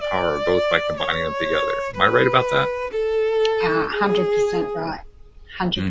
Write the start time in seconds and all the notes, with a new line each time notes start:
0.00 D5
0.96 C#5
1.93 B4
2.91 A4
3.91 G#4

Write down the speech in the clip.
power of both by combining them together. Am I right about that? uh, percent right. Hundred mm.